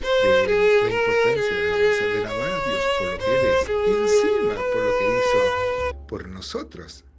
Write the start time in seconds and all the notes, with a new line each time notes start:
0.03 C5
0.46 G#4
0.90 A#4
1.35 G#4
2.27 C#5
3.19 C5
3.66 G#4
4.56 B4